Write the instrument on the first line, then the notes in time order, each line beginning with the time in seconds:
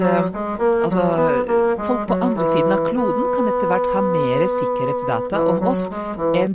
bassoon
0.00 F#3
0.33 G#3
0.58 A#3
0.90 F#3
1.14 B3
1.47 A#3
1.77 G#3
2.07 F#3
2.34 E3
2.94 B3
5.31 E3
5.59 F#3
5.90 G#3
6.16 E3